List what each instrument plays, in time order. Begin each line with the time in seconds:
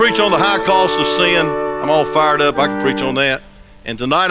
0.00 bassoon A3, clarinet E4, oboe A4, flute C#5
0.62 bassoon D3, clarinet F#4, flute D5
2.52 bassoon G3, clarinet D4, oboe G4, flute A#4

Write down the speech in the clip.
preach on the high cost of sin. I'm all fired up. I could preach on that. And tonight